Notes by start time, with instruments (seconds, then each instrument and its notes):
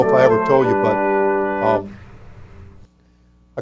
0.00 tuba F#3, trombone A3, horn A4, trumpet D5
0.30 trumpet C5
0.59 tuba G3, trombone D4, horn G4, trumpet B4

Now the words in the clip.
if I ever told you, but um, I